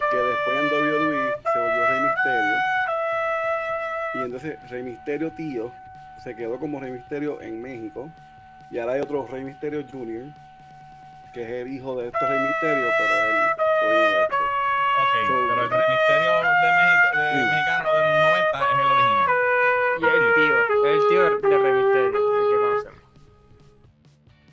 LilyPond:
\new Staff \with { instrumentName = "trumpet" } { \time 4/4 \tempo 4 = 84 d''2 e''4 fis''4 | e''2 fis''2~ | fis''1~ | fis''1~ |
fis''4 e''2 dis''4 | cis''2 dis''4 f''4 | fis''4 dis''4 cis''4 b'4 | ais'4 gis'4 g'4 gis'4 | }